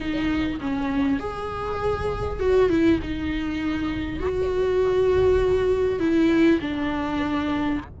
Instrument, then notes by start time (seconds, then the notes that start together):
viola
0.00 D#4
0.60 C#4
1.19 G#4
2.39 F#4
2.69 E4
3.02 D#4
4.19 F#4
5.99 E4
6.60 D4